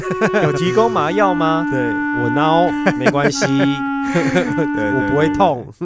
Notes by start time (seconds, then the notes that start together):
0.00 F#4
1.07 D4
3.30 C#4
4.41 D4